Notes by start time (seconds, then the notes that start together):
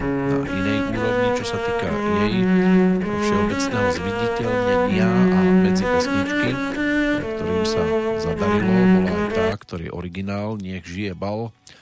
0.00 C#3
0.47 C#4
0.95 B3
1.40 A#3
1.88 G#3
2.30 F#3
3.04 G#3
3.50 C#4
3.72 B3
3.97 A#3
4.43 B3
4.89 F#3
5.81 B3
6.04 C#4
6.26 D4
6.51 C#4
6.75 D4
7.21 A3
8.37 G#3
8.60 F#3
9.09 G#3
9.30 A3